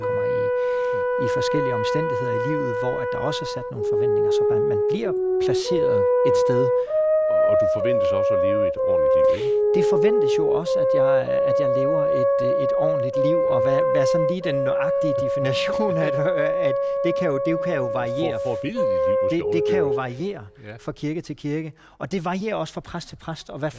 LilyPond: \new Staff \with { instrumentName = "horn" } { \time 4/4 \tempo 4 = 96 b'1~ | b'2 gis'2 | fis'4 b'2 dis''4~ | dis''8 cis''4. c''4 gis'4~ |
gis'4 c''4 cis''2~ | cis''4 c''2 cis''4~ | cis''1~ | cis''2 c''4 gis'4 | }